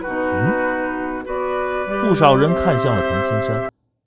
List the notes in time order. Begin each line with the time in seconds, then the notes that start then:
0.00 D#4 F#4 B4
0.06 B2
1.24 B3 F#4 B4 D5
1.86 G3 G4
2.46 C4 C5 E5